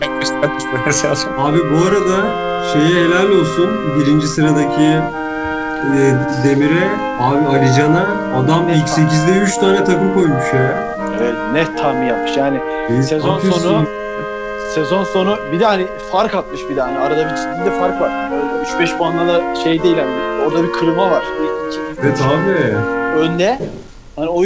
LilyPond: <<
  \new Staff \with { instrumentName = "flute" } { \time 4/4 \tempo 4 = 82 c''2 dis''4 f''4 | dis''2 f''4 g''4~ | g''4 gis''4 f''4 dis''8 f''8~ | f''2 dis''2 |
f''4 dis''2.~ | dis''2. f''4~ | f''4 fis''4 f''4 dis''4 | cis''8 c''8 cis''4 c''4 ais'4 | }
  \new Staff \with { instrumentName = "oboe" } { \time 4/4 g'2 c''2~ | c''2 ais'2~ | ais'4 c''4 ais'2 | c''4 ais'8 f'8 g'4 ais'4 |
gis'4 g'4 c''2~ | c''2. gis'4 | cis''8 c''8 ais'4 gis'8 ais'8 c''4 | ais'2 a'4 f'4 | }
  \new Staff \with { instrumentName = "clarinet" } { \time 4/4 dis'2 g'4 gis'4 | g'2 f'4 dis'4~ | dis'2 d'4 dis'4~ | dis'4 d'4 ais4 dis'4~ |
dis'8 d'8 dis'4 gis'2~ | gis'2~ gis'8 fis'8 f'8 dis'8 | cis'4. dis'8 f'4 fis'8 f'8~ | f'4 fis'8 dis'8 c'8 cis'16 dis'16 cis'4 | }
  \new Staff \with { instrumentName = "bassoon" } { \time 4/4 c4 c'2 f4 | c'2 d'4 dis'4 | d'4 c'4 ais8 gis8 g4 | gis4 ais4 dis4 g8 gis8 |
ais4 dis4 gis2~ | gis2. cis'8 c'8 | ais8 gis8 ais8 c'8 cis'4 a4 | ais4 dis4 f4 ais,4 | }
>>